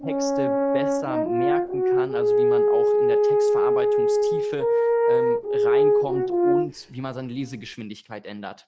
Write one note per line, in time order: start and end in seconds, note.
0.00 1.05 C#4
1.05 1.25 D#4
1.25 1.67 F4
1.69 2.08 F#4
2.08 4.58 G#4
4.58 5.42 A#4
5.43 6.06 G#4
6.08 6.28 F#4
6.28 6.70 F4